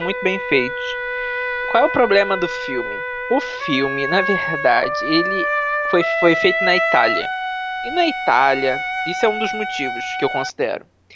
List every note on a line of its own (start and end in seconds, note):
0.00 3.60 B4
3.60 4.80 C#5
4.82 6.00 D5
6.00 7.19 E5
7.19 10.49 F#5